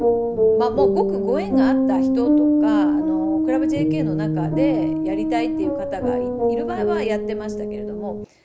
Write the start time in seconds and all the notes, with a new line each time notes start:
0.00 A#3
0.35 A3
0.76 G3
1.50 C4
2.24 D4
2.99 D#4
3.75 D#3
4.51 D#4
5.63 C#4
6.01 B3
6.39 A#3
6.75 G#3